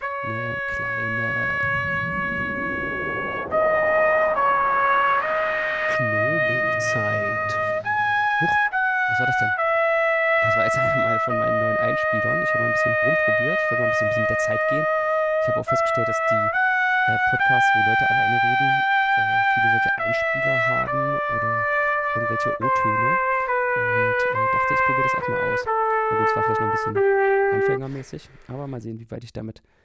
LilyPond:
\new Staff \with { instrumentName = "trumpet" } { \time 4/4 \tempo 4 = 69 cis''1 | dis''4 cis''4 dis''2~ | dis''4 gis''4 fis''4 e''4~ | e''4 dis''2.~ |
dis''2 e''4 fis''4 | g''2. e''4 | d''2 c''4 b'4 | c''4 b'8 a'4. g'4 | }